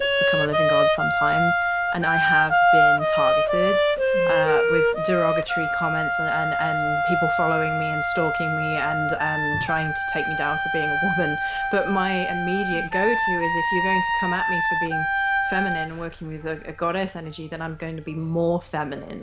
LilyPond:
\new Staff \with { instrumentName = "clarinet" } { \time 4/4 \tempo 4 = 121 cis''4 dis''4 f''2 | g''4 f''4 dis''4 d''4 | c''4 ais'4 dis''4 f''4~ | f''1~ |
f''2~ f''8 a''4 g''8~ | g''1~ | g''2 a''4 ais''4~ | ais''4 a''4 g''2 | }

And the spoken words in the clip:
Become a Living God sometimes. And I have been targeted. Mm-hmm. Uh, with derogatory comments and, and, and people following me and stalking me and, and trying to take me down for being a woman. But my immediate go to is if you're going to come at me for being feminine and working with a, a, goddess energy, then I'm going to be more feminine.